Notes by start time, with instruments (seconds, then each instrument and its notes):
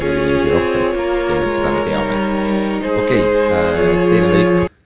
0.00 cello C#4, viola F4, violin G#4 C#5
0.48 cello C4
0.94 cello A#3, violin A#4
1.43 cello G#3
1.86 cello G3, viola D#4
2.81 cello G#3, violin G#4 C5
3.74 cello F3, viola F4, violin C#5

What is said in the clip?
on neid inimesi rohkem ja me, seda me teame. okei okay,, teine lõik